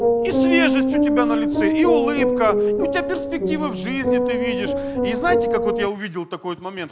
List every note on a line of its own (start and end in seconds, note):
0.00 0.31 A#3
0.31 0.91 C4
0.91 1.53 D4
1.54 1.84 D#4
1.84 2.15 A#3
2.18 2.47 B3
2.47 2.78 G#3
2.78 3.39 C#4
3.39 4.01 F#3
4.03 4.64 B3
4.64 4.95 C#4
4.95 5.26 B3
5.28 5.87 A#3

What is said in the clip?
И свежесть у тебя на лице, и улыбка, и у тебя перспективы в жизни ты видишь. И знаете, как вот я увидел такой вот момент?